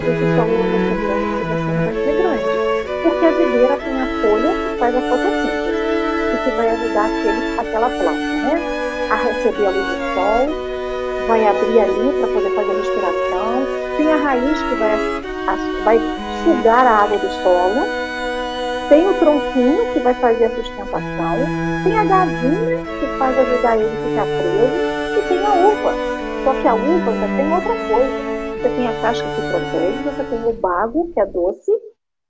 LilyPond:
<<
  \new Staff \with { instrumentName = "violin" } { \time 4/4 \tempo 4 = 63 b'2 cis''4 d''4 | e''4 fis''4 e''4 a''4 | fis''4 gis''4 fis''8 f''8 dis''4~ | dis''4 cis''4 dis''4 e''4 |
fis''1~ | fis''2 gis''2 | e''4 fis''2. | e''2 fis''2 | }
  \new Staff \with { instrumentName = "violin" } { \time 4/4 gis'8 a'8 b'4 a'8 cis''8 b'4 | a'1~ | a'4 b'4 cis''4 b'4~ | b'4 cis''4. b'8 ais'8 gis'8 |
fis'4 b'2.~ | b'1 | cis''4 a'2 b'4~ | b'4 a'2. | }
  \new Staff \with { instrumentName = "viola" } { \time 4/4 e'2~ e'8 a'8 fis'4 | e'4 d'4 e'8. d'16 e'4 | d'2 cis'4 fis'4~ | fis'2. e'4 |
dis'1~ | dis'2 e'2~ | e'4 d'2.~ | d'4 cis'4 d'4 cis'4 | }
  \new Staff \with { instrumentName = "cello" } { \time 4/4 e8 fis8 gis8 e8 a4 b4 | cis'4 d'2 cis'4 | d'4 b4 ais4 b4~ | b4 ais4 b4 cis'4 |
dis'4 gis8 a8 b2~ | b2 e2 | a4 d4 d'8 cis'8 b8 a8 | g4 a4 d2 | }
>>